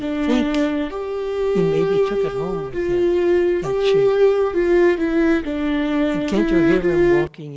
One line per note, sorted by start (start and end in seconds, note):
0.00 0.90 D4
0.90 2.72 G4
2.72 3.63 F4
3.63 4.53 G4
4.53 4.98 F4
4.98 5.43 E4
5.44 6.35 D4
6.35 6.80 E4
6.81 7.27 F4